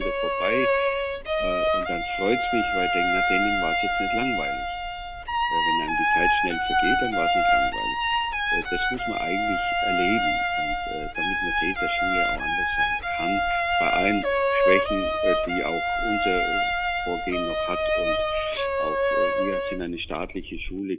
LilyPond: \new Staff \with { instrumentName = "violin" } { \time 4/4 \tempo 4 = 97 cis''2 dis''4 f''4~ | f''1~ | f''8 ais''4 gis''4 fis''4 f''8~ | f''8 ais''4 gis''8 fis''8 f''4.~ |
f''2 gis''4 f''4 | gis''4 f''2 cis''4 | dis''4 f''2. | dis''2 cis''2 | }